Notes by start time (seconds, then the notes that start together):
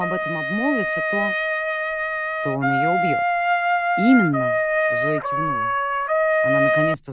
0.00 D#5
2.61 F5
4.32 D#5
5.23 C#5
6.08 D#5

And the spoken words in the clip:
об этом обмолвится, то... то он ее убьет. «Именно»,— Зоя кивнула. Она наконец-то